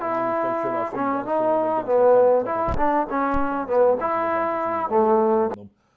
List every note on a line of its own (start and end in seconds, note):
0.00 0.92 E4
0.95 1.25 C#4
1.25 1.85 D#4
1.85 2.45 B3
2.45 2.76 E4
2.76 3.07 D4
3.09 3.67 C#4
3.67 3.97 B3
4.00 4.89 E4
4.89 5.50 A3